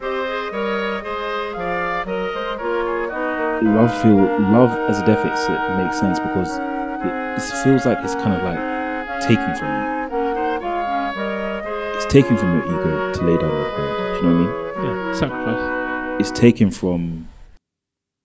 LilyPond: <<
  \new Staff \with { instrumentName = "flute" } { \time 4/4 \tempo 4 = 116 dis''2. f''4 | ais'8 c''8 cis''4 dis''4 f''4~ | f''8 fis''2.~ fis''8~ | fis''2~ fis''8 f''4 fis''8~ |
fis''4. f''8 fis''8 gis''4 fis''8~ | fis''8 f''4 dis''2 cis''8~ | cis''4. dis''2 cis''8~ | cis''4. b'2~ b'8 | }
  \new Staff \with { instrumentName = "oboe" } { \time 4/4 c''4 cis''4 c''4 d''4 | dis''4 ais'8 gis'8 fis'4 b'4 | ais'1~ | ais'4. gis'2 ais'8~ |
ais'8 gis'2. ais'8 | c''8 cis''2 c''4 gis'8~ | gis'8 ais'4 b'2~ b'8~ | b'8 ais'4 fis'2~ fis'8 | }
  \new Staff \with { instrumentName = "clarinet" } { \time 4/4 g'8 gis'8 ais'4 gis'2 | ais'4 f'4 dis'2 | d'4 dis'2.~ | dis'2~ dis'8 cis'4.~ |
cis'8 dis'4 cis'4 dis'4 cis'8 | dis'8 f'8 cis'8 ais'4 gis'4 f'8~ | f'8 fis'2 gis'4.~ | gis'8 fis'8 e'8 dis'2~ dis'8 | }
  \new Staff \with { instrumentName = "bassoon" } { \time 4/4 c'4 g4 gis4 f4 | fis8 gis8 ais4 b8 ais8 gis4 | ais4 dis2~ dis8 dis'8~ | dis'8 cis'4 c'4 cis'4 ais8~ |
ais8 c'4 cis'4 c'4 ais8~ | ais8 gis4 g4 gis4 cis8~ | cis8 fis4 b8 ais8 gis8 fis8 e8~ | e8 fis4 b,2~ b,8 | }
>>